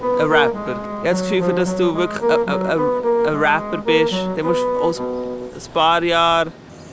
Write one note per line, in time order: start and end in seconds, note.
0.00 0.28 B3
0.28 0.53 A#3
0.53 1.08 G#3
1.11 1.38 F#3
1.38 1.64 F3
1.64 1.92 F#3
1.93 2.20 G#3
2.20 2.45 A#3
2.45 2.73 F#3
2.76 3.02 B3
3.02 3.30 A#3
3.32 3.84 G#3
3.84 4.10 A#3
4.10 4.37 F#3
4.42 4.94 B3
4.94 5.49 B2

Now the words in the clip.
ein Rapper. Ich habe das Gefühl, dass du wirklich ein, ein, ein Rapper bist, dann musst du ein paar Jahre